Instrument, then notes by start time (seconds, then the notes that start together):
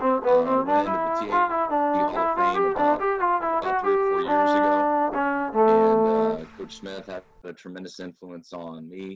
trombone
0.00 C4
0.23 B3
0.44 C4
0.66 D4
0.85 E4
1.31 F4
1.50 E4
1.69 D4
2.15 E4
2.36 F4
2.54 G4
2.77 D4
2.99 G4
3.20 F4
3.41 E4
3.64 F#4
3.83 G4
4.27 D4
5.13 C#4
5.52 A3